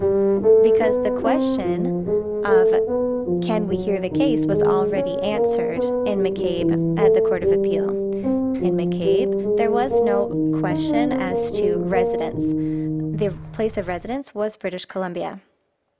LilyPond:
\new Staff \with { instrumentName = "tuba" } { \time 4/4 \tempo 4 = 146 g4 a4 b4 c'4 | f4 gis4 a4 b4 | f4 fis4 dis4 gis4 | cis'4 ais4 b4 g8 fis8 |
e4 a4 g2 | c'4 f4 g4 gis4 | ais4 dis4 dis'8 d'8 c'8 ais8 | gis8 f8 ais4 dis2 | }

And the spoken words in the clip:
Because the question of can we hear the case was already answered in McCabe at the Court of Appeal. In McCabe, there was no question as to residence. The place of residence was British Columbia.